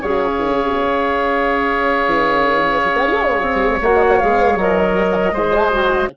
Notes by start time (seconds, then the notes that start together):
0.00 C#4 G#4 C#5 F5
3.41 C4
3.81 A#3 F#4 F#5
4.19 G#3 G#4 F5
4.56 F#3 A#4 D#5
5.31 G#3 G#4 C5
5.71 F#4